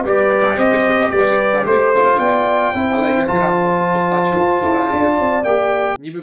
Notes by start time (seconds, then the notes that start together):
0.00 G3 G4 B4
0.07 D5
0.54 C4 C5 D#5
1.11 G3 B4 D5
1.65 A3 C5
1.94 F4
2.18 B3 D5 G5
2.73 C4 E4 C5
3.27 F3 F4 A5
4.35 F4
4.63 E4
4.90 D4 D5
5.19 C4
5.44 A#3 G4 G5